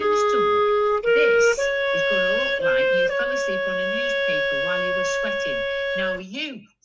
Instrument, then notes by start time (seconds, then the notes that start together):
clarinet
0.00 G#4
1.03 A#4
1.57 C#5
2.61 C5
3.09 C#5